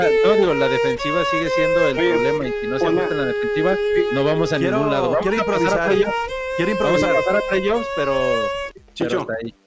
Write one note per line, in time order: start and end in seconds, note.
0.00 0.46 A4
0.48 0.96 A#4
0.98 1.44 C#5
1.44 1.92 C5
1.92 2.41 A#4
2.43 5.29 G#4
5.29 5.77 A#4
5.83 6.04 G#4
6.04 6.27 A#4
6.27 7.73 C5
7.74 8.71 C#5